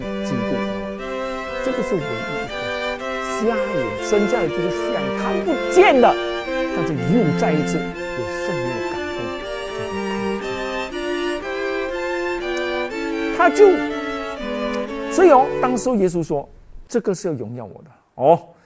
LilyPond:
<<
  \new Staff \with { instrumentName = "violin" } { \time 4/4 \tempo 4 = 121 d''2 e''2 | f''4 g''4 e''4 c''4 | f''4 d''4. dis''8 f''4 | g''2 f''2 |
a''2. ais''4~ | ais''4 a''4 ais''4 g''4 | a''4 g''4 a''8 g''8 f''4 | e''4 d''4 cis''4 b'4 | }
  \new Staff \with { instrumentName = "violin" } { \time 4/4 b'2 c''2~ | c''4 d''4 c''2~ | c''4 ais'2 c''4 | d''4 c''8 g'8 a'2 |
c''2 d''2 | ais'4 dis''4 d''4 c''4~ | c''4 d''4 a'2~ | a'4 b'4 a'2 | }
  \new Staff \with { instrumentName = "viola" } { \time 4/4 g'1 | a'4 g'2. | f'2 g'4 f'4~ | f'4 e'4 c'2 |
f'2. g'4~ | g'2 f'4 g'4 | f'2 e'4 d'4~ | d'8 cis'8 b4 cis'4 fis'4 | }
  \new Staff \with { instrumentName = "cello" } { \time 4/4 g2 c'4 b4 | a4 b4 c'4 ais4 | a4 ais8 a8 g4 a4 | ais4 c'4 f2 |
f'4. e'8 d'8 c'8 ais8 a8 | g4 c'4 d'4 e'4 | f'4 b4 cis'4 d'4 | cis'4 gis4 a4 d4 | }
>>